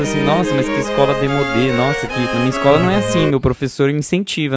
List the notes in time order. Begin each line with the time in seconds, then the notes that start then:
0.00 G3 D#4 A#4 D#5
0.42 G#3 G#4 C5
0.63 A#4 C#5
0.82 G#4 C5 D#5
1.24 C#4 C#5 F5
1.68 C4 A#4 F#5
1.88 A#3
2.09 C4 G#4 D#5 G#5
2.49 C#4 C#5 E5
2.90 G#3 C5 D#5
3.14 F#4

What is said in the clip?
Assim, nossa, mas que escola demodê, nossa, que na minha escola não não é assim. Meu professor incentiva.